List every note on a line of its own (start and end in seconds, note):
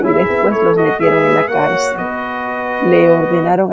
0.00 0.24 C#4
0.00 0.76 E4
0.00 0.51 G#4
0.00 0.51 E5
0.28 0.52 B3
0.51 1.01 A3
0.51 1.00 A4
0.51 0.75 C#5
0.76 1.00 F#4
0.76 0.99 D#5
0.99 1.47 G#3
0.99 1.49 G#4
0.99 1.50 B4
0.99 1.47 E5
1.47 1.95 A#3
1.47 3.54 F#4
1.47 1.96 C#5
1.47 1.96 F#5
1.96 3.54 B3
1.96 3.54 B4
1.96 3.54 D#5